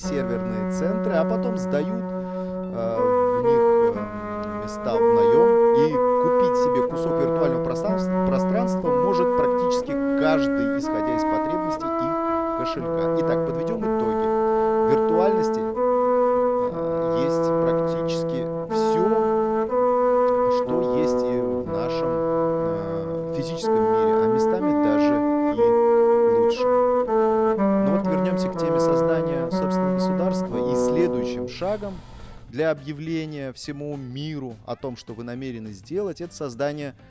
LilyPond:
\new Staff \with { instrumentName = "bassoon" } { \time 4/4 \tempo 4 = 61 fis2. b8 ais8 | gis4 ais4 b4 e4 | fis4 b4 cis'4 dis'4 | e'4 e4 a2 |
b4 e2 a4 | b4 b,4 e2 | a4 d'4 ais4 b8 a8 | g8 fis8 e4 fis4 b,4 | }